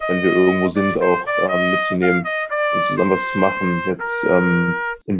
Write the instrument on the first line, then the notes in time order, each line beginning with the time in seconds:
trumpet
0.00 D#5
0.75 D5
1.00 C5
1.26 D5
1.48 D#5
2.01 F5
2.24 D#5
2.50 D5
2.97 C5
3.99 A#4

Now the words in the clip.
wenn wir irgendwo sind, auch ähm, mitzunehmen und zusammen was zu machen. Jetzt ähm, in